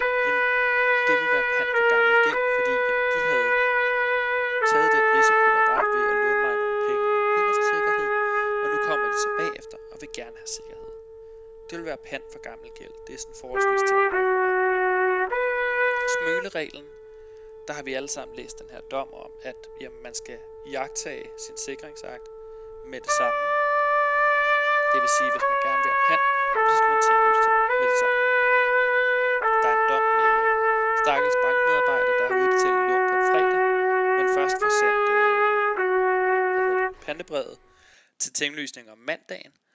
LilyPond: \new Staff \with { instrumentName = "trumpet" } { \time 4/4 \tempo 4 = 52 b'4. ais'8 b'2 | a'4 gis'2.~ | gis'16 a'2.~ a'8 g'16~ | g'16 fis'4 b'4 a'4.~ a'16~ |
a'1 | d''2 cis''4 a'4 | b'4. a'4. b'4 | fis'2 gis'4 fis'4 | }